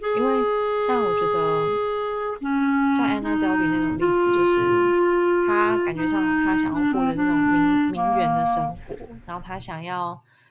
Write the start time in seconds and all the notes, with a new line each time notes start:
0.00 G#4
2.41 C#4
3.21 D#4
3.98 F4
5.94 D#4
6.72 D4
6.92 C4
7.14 D4
7.93 A#3